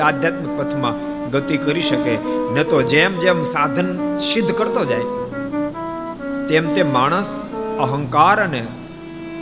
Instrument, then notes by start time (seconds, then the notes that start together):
bassoon
0.00 C#4
0.43 D4
1.32 C#4
1.80 D4
2.21 B3
2.65 A#3
3.13 B3
3.55 C#4
3.95 D4
4.39 A#3
4.83 B3
5.30 C#4
5.50 D4
5.72 E4
6.17 C#4
6.62 D4
7.04 G#3
7.50 A3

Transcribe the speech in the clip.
આધ્યાત્મિક પથમાં ગતિ કરી શકે ન તો જેમ જેમ સાધન સિદ્ધ કરતો જાય તેમ તેમ માણસ અહંકાર અને